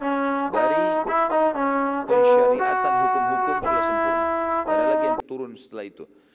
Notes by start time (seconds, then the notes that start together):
0.00 C#4
0.54 D#4
1.07 E4
1.30 D#4
1.54 C#4
2.09 B3
2.58 F#4
3.64 E4
4.66 D#4